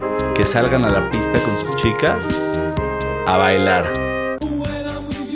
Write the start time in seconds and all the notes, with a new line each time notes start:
0.00 G#3 C4 D#4 G#4
0.28 G3
0.54 F3 C#4 F4
0.82 G4 A#4
1.08 D#3 D#4 G#4 C5
1.64 C#3 F4 A#4
2.19 D#3 D#4 G4
2.76 G#3 G#4 C5
3.06 A#4
3.32 G#4 C5 F5
3.59 A#3
3.82 C4 G4 D#5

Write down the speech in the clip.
que salgan a la pista con sus chicas a bailar.